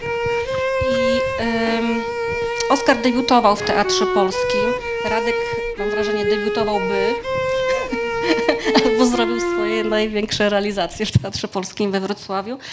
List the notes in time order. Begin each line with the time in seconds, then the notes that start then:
0.00 A#4
0.45 C5
1.41 A#4
3.57 G#4
3.83 F#4
4.31 B4
4.79 A#4
5.76 G#4
6.72 A#4
7.23 C5
7.88 A#4
8.63 A4
9.12 F4